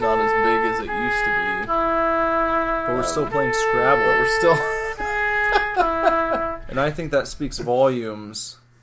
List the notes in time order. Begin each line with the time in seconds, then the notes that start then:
0.00 A4
0.87 G#4
1.67 E4
3.30 A4
4.97 G#4
5.78 E4